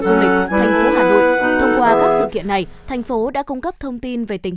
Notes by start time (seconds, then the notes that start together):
0.00 F#3 C#4 A4 F#5
0.47 G3 E4 B4 G#5
0.70 A3
0.92 B3 F#5
1.38 B2 D#4
1.58 A4
1.83 E3 B3 G#4 E5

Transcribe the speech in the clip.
du lịch thành phố Hà Nội, Thông qua các sự kiện này, thành phố đã cung cấp thông tin về tình